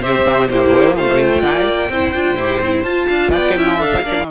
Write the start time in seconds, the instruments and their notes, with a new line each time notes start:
0.00 cello C4, viola G4, violin C5 E5
0.48 cello A#3, viola E4, violin G4 C5
0.94 cello A3, viola F4, violin C5 F5
1.20 violin G5
1.41 cello A#3, violin D5
1.89 cello C4, viola E4, violin C5
2.14 cello D4, viola F4
2.36 cello E4, viola G4
2.60 cello C4, viola E4
2.83 cello F4, viola F4, violin A5
3.07 cello D4, violin F5
3.31 cello B3, violin D5 G5
3.55 cello C#4, viola E4, violin E5
3.78 cello D4, viola A4, violin F5
4.02 cello A#3, viola D4, violin D5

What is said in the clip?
yo estaba en el ruedo, en ringside, y sáquenlo, sáquenlo